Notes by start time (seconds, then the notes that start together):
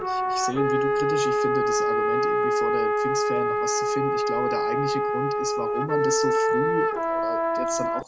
0.00 F#4
0.55 G#4
5.88 A4
6.95 E4